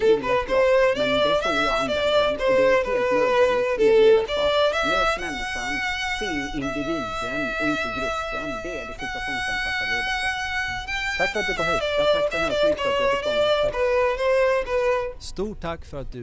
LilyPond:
\new Staff \with { instrumentName = "violin" } { \time 4/4 \tempo 4 = 127 a'8 b'8 c''4 d''4 e''4 | d''4 c''4 b'2 | a'4 d''4 e''4 fis''4~ | fis''2 e''2~ |
e''2. fis''4~ | fis''2. g''4 | fis''8 e''8 d''4 e''8 d''8 cis''4 | d''4 b'4 c''4 b'4 | }